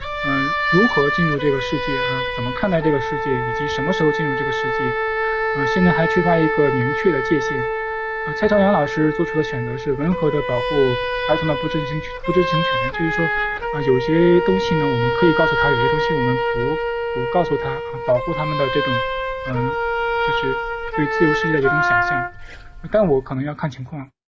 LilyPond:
\new Staff \with { instrumentName = "oboe" } { \time 4/4 \tempo 4 = 86 d''2 b'2 | a'1~ | a'1~ | a'2~ a'8 b'4.~ |
b'4. c''4 gis'4 ais'8~ | ais'1~ | ais'2 c''2 | ais'2 a'4 f'4 | }